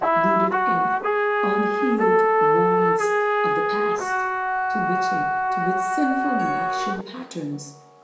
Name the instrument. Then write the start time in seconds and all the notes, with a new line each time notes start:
trombone
0.02 E4
0.51 F#4
1.04 G#4
1.99 A4
2.99 G#4
4.00 F#4